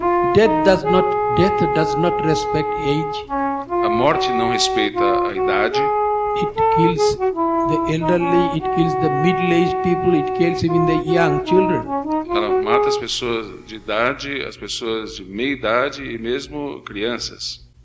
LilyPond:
\new Staff \with { instrumentName = "saxophone" } { \time 4/4 \tempo 4 = 147 f'4 dis'4 gis'2~ | gis'1 | cis'4 f'4 fis'2 | f'4 fis'4 gis'2 |
a'4 gis'8 fis'8 e'4. dis'8 | cis'4 fis'2.~ | fis'2 f'4 fis'4 | dis'4 cis'8 dis'8 f'8 fis'8 gis'4 | }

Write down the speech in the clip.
Death does not death does not respect age, A morte não respeita a idade, it kills the elderly, it kills the middle-aged people, it kills even the young children. Ela mata as pessoas de idade, as pessoas de meia idade e mesmo crianças.